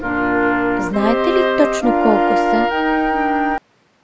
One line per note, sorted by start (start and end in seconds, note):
0.00 0.91 A#2
0.00 0.92 D4
0.00 0.90 F4
0.00 0.91 A#4
0.91 1.80 C4
0.91 1.82 G4
0.91 1.82 C5
0.91 1.81 D#5
1.80 2.69 D4
1.80 2.70 F4
1.80 3.58 A#4
1.80 2.70 F5
2.70 3.12 D#4
2.70 3.58 D#4
2.70 3.58 G5
3.12 3.56 D4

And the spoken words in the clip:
Знаете ли точно колко са?